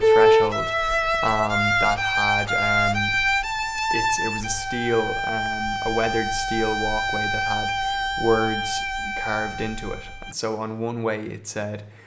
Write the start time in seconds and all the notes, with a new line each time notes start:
0.00 A4
0.51 E5
1.49 F5
1.96 G5
2.47 F5
2.94 G5
3.43 A5
4.43 G5